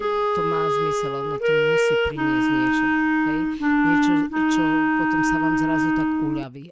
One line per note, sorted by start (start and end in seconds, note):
0.00 1.40 G#4
1.40 2.11 A#4
2.15 3.57 D#4
3.58 4.29 D4
4.29 6.43 D#4